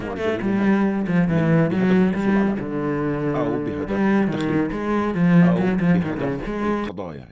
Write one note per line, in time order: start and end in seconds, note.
0.00 0.17 A#3
0.17 0.38 A3
0.41 1.05 G3
1.07 1.28 F3
1.28 1.70 E3
1.70 2.13 F#3
2.14 2.57 G3
2.59 3.87 D3
3.87 4.27 G3
4.27 4.70 D#3
4.71 5.14 G#3
5.14 5.57 F3
5.58 5.79 F#3
5.80 6.01 F3
6.02 6.17 D#3
6.17 6.38 C#3
6.46 6.88 G#3